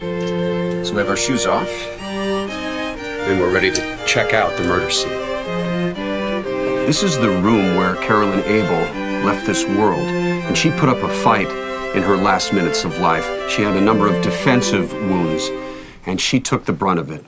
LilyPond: <<
  \new Staff \with { instrumentName = "violin" } { \time 4/4 \tempo 4 = 121 c''2 d''2 | ais''4 gis''4 g''8 f''8 g''4 | f''4 g''4 dis''8 d''8 dis''4 | d''4 c''4 dis''4 f''4 |
e''4 f''4 g''2 | a''4 g''4 d''4 e''4~ | e''4 f''4 g''8 f''8 e''4 | d''2 c''2 | }
  \new Staff \with { instrumentName = "violin" } { \time 4/4 a'2 ais'2 | d''4 dis''4 ais'4. dis''8 | d''2 c''2 | b'4 g'4 c''4 d''4 |
c''2 b'4 c''4~ | c''2 b'4 c''4~ | c''2 d''4. c''8~ | c''4 b'4 g'2 | }
  \new Staff \with { instrumentName = "viola" } { \time 4/4 f'1 | g'4 dis'4 ais'2 | gis'4 g'2 gis'8 f'8 | d'8 dis'16 f'16 dis'4 g'4 gis'4 |
g'4 a'4 d'4 e'4 | f'4 g'2.~ | g'4 a'4 g'4. a'16 ais'16 | a'4 g'8 f'8 dis'2 | }
  \new Staff \with { instrumentName = "cello" } { \time 4/4 f2 ais2 | g4 c'4 d'4 dis'4 | ais4 b4 c'4 f4 | g4 c4 c'4 b4 |
c'8 ais8 a4 g4 c'4 | f4 e8 f8 g4 c'4 | b4 a4 b4 c'4 | f4 g4 c2 | }
>>